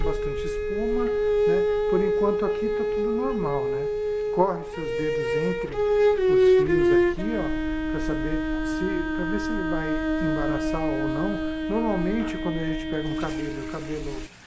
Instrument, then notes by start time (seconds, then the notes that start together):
viola
0.00 G#4
4.73 A#4
5.72 G#4
6.17 F#4
6.67 F4
7.17 D#4